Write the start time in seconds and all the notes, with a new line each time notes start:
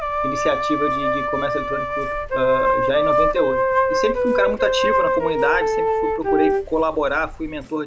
0.00 D5
2.30 C5
2.92 D5
3.34 C5
4.14 B4
4.58 C5
5.19 A#4
5.58 A4
6.23 G4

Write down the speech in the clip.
iniciativa de, de comércio eletrônico uh, já em 98. E sempre fui um cara muito ativo na comunidade, sempre fui, procurei colaborar, fui mentor